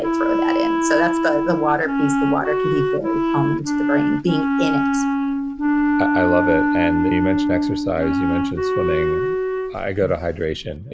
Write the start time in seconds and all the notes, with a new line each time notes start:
0.00 E4
1.83 C#4
2.41 F#4
3.00 E4
3.62 D4
4.23 C#4
5.56 D4
7.95 C#4
8.53 F#4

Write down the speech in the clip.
I'd throw that in. So that's the the water piece. The water can be very calming to the brain, being in it. I love it. And you mentioned exercise, you mentioned swimming. I go to hydration,